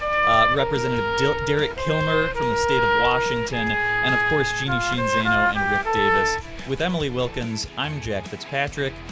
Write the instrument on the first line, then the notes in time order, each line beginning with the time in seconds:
oboe
0.00 D5
0.57 A#4
1.76 C5
2.34 A#4
3.51 G#4
4.67 F4
4.96 C5
5.23 F4
5.54 G4
5.84 A4